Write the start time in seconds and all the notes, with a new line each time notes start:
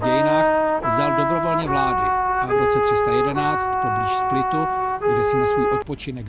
0.01 D#4
0.82 E4
1.66 F#4
2.48 G#4
3.34 F#4
5.01 G#4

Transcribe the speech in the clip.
dějinách, vzdal dobrovolně vlády a v roce 311 poblíž Splitu, kde si na svůj odpočinek